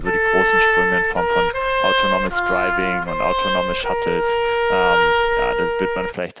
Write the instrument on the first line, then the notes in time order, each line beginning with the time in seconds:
oboe
0.05 A4
1.15 A#4
1.53 C5
2.29 F4
3.06 C5
3.83 A#4